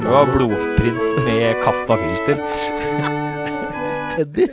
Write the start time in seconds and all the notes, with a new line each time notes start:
0.00 F#3 C#4 F#4 A4
0.47 G#3 B3 E4 B4
0.93 A3 C#5
1.21 C#4
1.39 B3 F#4 B4 D5
1.86 C#4 E4 A4 E5
2.34 D4 F#5
2.83 D3
3.29 D4
3.50 C#4
3.72 B3 B4 G#5